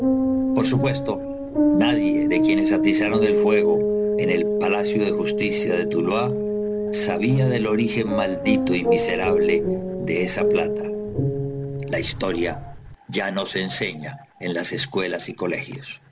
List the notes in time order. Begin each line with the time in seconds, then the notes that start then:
0.00 C4
0.76 C#4
1.55 D4
2.29 D#4
3.07 G#3
8.07 C#4
8.44 C4
8.84 A#3
9.23 G#3
9.64 F#3
10.36 G#3
11.17 C#3